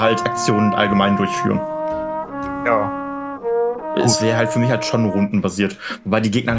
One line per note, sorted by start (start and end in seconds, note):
0.00 1.51 F4
1.51 2.26 D#4
2.27 3.40 C#4
3.40 3.78 A#3
3.79 5.31 D#4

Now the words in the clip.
halt Aktionen allgemein durchführen. Ja. Es wäre halt für mich halt schon rundenbasiert. Wobei die Gegner